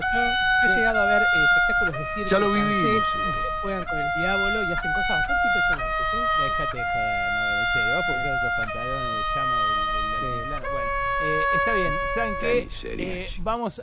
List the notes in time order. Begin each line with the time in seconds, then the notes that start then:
0.00 F#5
0.93 F5
1.92 D#5
3.86 F5
4.81 F#5
5.27 F5
5.78 D#5
6.75 F5
8.67 D#5
10.63 C#5